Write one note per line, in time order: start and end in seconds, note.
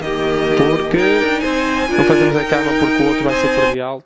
0.00 0.93 D#3
0.00 0.96 A#3
0.00 0.95 G4
0.00 0.94 D#5
0.95 1.87 D#4
0.95 1.19 D#4
0.95 1.41 A#4
0.95 1.39 G5
1.19 1.42 D4
1.39 1.89 C4
1.39 1.87 C5
1.39 2.32 G#5
1.87 2.33 D4
1.87 2.33 F4
1.87 3.28 A#4
2.33 3.26 D#4
2.33 3.73 D#4
2.33 3.27 G5
3.28 3.74 C4
3.28 3.74 C5
3.28 3.74 G#5